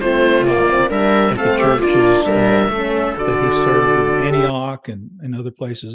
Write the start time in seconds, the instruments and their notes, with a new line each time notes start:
0.00 cello A3, horn C4, viola F4, oboe C5
0.46 horn A#3, cello A#3, oboe D5
0.68 horn C4
0.88 cello G3, horn D4, viola A#4, oboe E5
1.35 cello A3, horn C4, viola A4, oboe F5
1.58 viola G4, oboe E5
1.78 cello A#3, horn D4, viola F4, oboe D5
2.24 cello G3, viola A#4, oboe E5
2.68 cello A3, horn C#4, viola A4
3.16 cello D3, horn F#4, oboe D5
4.27 horn G4, oboe E5